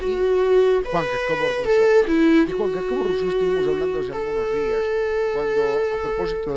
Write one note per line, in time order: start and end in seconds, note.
0.00 0.82 F#4
0.84 1.64 B4
1.64 2.05 A4
2.07 2.47 E4
2.47 4.11 F#4
4.12 6.56 A4